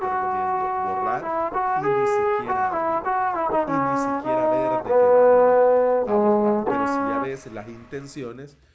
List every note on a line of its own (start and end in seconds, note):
0.00 1.21 F#4
1.21 1.52 E4
1.53 1.83 F#4
1.83 2.43 G#4
2.48 2.71 F#4
2.71 3.02 E4
3.04 3.34 F#4
3.34 3.49 E4
3.51 3.66 D#4
3.66 4.23 C#4
4.23 4.83 D#4
4.87 6.06 B3
6.06 6.66 G#3
6.68 7.28 C#4